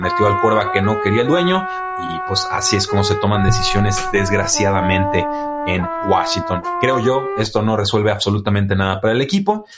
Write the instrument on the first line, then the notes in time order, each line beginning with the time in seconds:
trombone
0.02 F4
0.63 F#4
0.83 G#4
1.25 F#4
2.87 G#4
3.32 F#4
4.15 E4
4.53 D4
5.81 E4
6.63 F4
7.03 G4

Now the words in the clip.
Metió al corva que no quería el dueño y pues así es como se toman decisiones desgraciadamente en Washington. Creo yo, esto no resuelve absolutamente nada para el equipo.